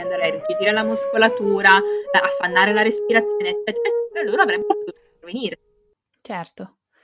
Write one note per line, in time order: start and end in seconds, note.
0.00 0.40 C#5
0.40 0.80 D#5
0.80 1.21 C#5
1.23 1.42 B4
1.42 1.62 A4
1.64 2.04 G#4
2.04 2.45 C#5
2.48 2.66 B4
2.66 2.85 A4
2.85 3.67 G#4
3.72 4.11 A#4
4.11 4.93 G#4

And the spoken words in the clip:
andare a irrigidire la muscolatura, eh, affannare la respirazione, eccetera, eccetera, loro avrebbero potuto intervenire. Certo,